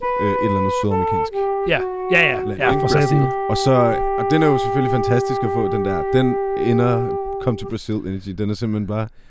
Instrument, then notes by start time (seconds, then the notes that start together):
saxophone
0.00 B4
0.88 A4
1.29 G4
1.71 F#4
2.57 G4